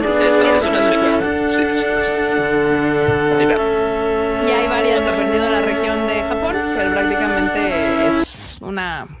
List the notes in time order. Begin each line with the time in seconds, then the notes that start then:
0.00 B3 D4 G#4 D5
0.61 C#4 E4 A4 E5
1.19 D4 F#5
2.39 D3
3.56 A3 C#4 E5
6.49 D4 F#5
7.68 C#4 E4 E5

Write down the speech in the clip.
Esto Eso es una suica. Sí, es una suica. Ahí está. Y hay varias Otra. dependiendo de la región de Japón, pero prácticamente es una.